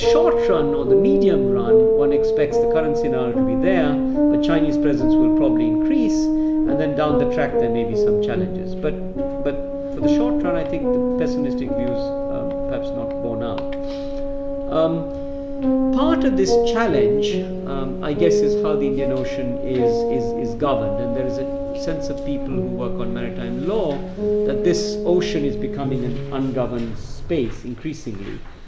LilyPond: \new Staff \with { instrumentName = "tuba" } { \time 4/4 \tempo 4 = 72 ais4 g4 a4 ais4 | c'4 d'4 dis'2 | cis'8 b8 ais8 gis8 fis4 cis'4 | d'8 cis'8 b4 cis'2~ |
cis'2~ cis'8. c'4 ais16~ | ais16 gis8 fis4 gis4 cis'4 ais16~ | ais8. cis'2~ cis'16 fis4~ | fis4 gis2 cis4 | }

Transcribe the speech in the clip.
short run or the medium run, one expects the current scenario to be there, but Chinese presence will probably increase, and then down the track there may be some challenges. But, but for the short run, I think the pessimistic views um, perhaps not borne out. Um, part of this challenge, um, I guess, is how the Indian Ocean is, is, is governed, and there is a sense of people who work on maritime law that this ocean is becoming an ungoverned space increasingly.